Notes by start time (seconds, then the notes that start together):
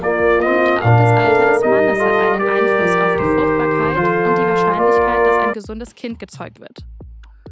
0.00 A#3 F4 D5
0.41 C4 D#5
0.81 A#2 D4 A#4 F5
1.24 A3
1.61 G3 D#4 D#5
1.98 F4 A4
2.38 G4 A#4 D5
2.79 F3
3.18 D#3 C5
3.95 F3 F4 A4
4.76 A#3 A#4 D5